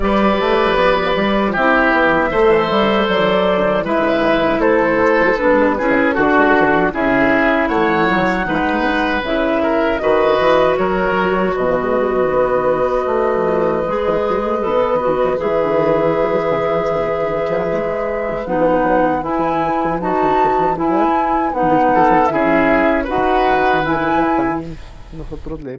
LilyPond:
<<
  \new Staff \with { instrumentName = "flute" } { \time 4/4 \tempo 4 = 78 d''2 e''2 | d''4 e''4 c''4 b'4 | a'4 e''4 fis''2 | e''4 dis''4 cis''4 dis''4~ |
dis''1 | e''1 | fis''4 gis''4 a''4 gis''4 | fis''4 e''4 fis''4 gis''4 | }
  \new Staff \with { instrumentName = "oboe" } { \time 4/4 b'2 g'4 c''4~ | c''4 b'4 a'4. gis'8 | fis'4 gis'4 cis''4 b'4~ | b'8 ais'8 b'4 ais'4 b'4~ |
b'1~ | b'1~ | b'1~ | b'8 a'8 gis'4 b'2 | }
  \new Staff \with { instrumentName = "clarinet" } { \time 4/4 g'2 e'4 a'4~ | a'4 e'2 d'8 e'8 | fis'4 e'2 dis'4 | e'4 fis'2.~ |
fis'2 gis'4 a'8 fis'8 | gis'1 | dis'4 e'4 fis'4 e'4 | dis'4 e'4 fis'4 e'4 | }
  \new Staff \with { instrumentName = "bassoon" } { \time 4/4 g8 a8 b8 g8 c'8 b8 a8 g8 | fis4 gis4 a4 b8 cis'8 | d'4 cis'4 a8 fis8 gis4 | cis4 dis8 e8 fis4 b,4 |
b4 a4 gis4 b4 | e2. gis4 | b4 e'4 dis'4 e'4 | b4 cis'4 dis'4 e'4 | }
>>